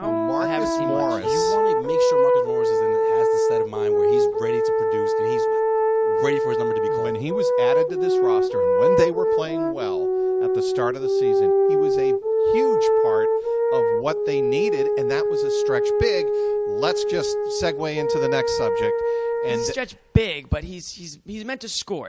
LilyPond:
\new Staff \with { instrumentName = "horn" } { \time 4/4 \tempo 4 = 97 e'2 a'4 b'4 | a'2 gis'4 a'4~ | a'2.~ a'8. b'16~ | b'8. fis'4 b'4 a'8 e'8 fis'16~ |
fis'4.~ fis'16 g'2 a'16~ | a'4.~ a'16 ais'4 gis'4~ gis'16~ | gis'1~ | gis'4 ais'2. | }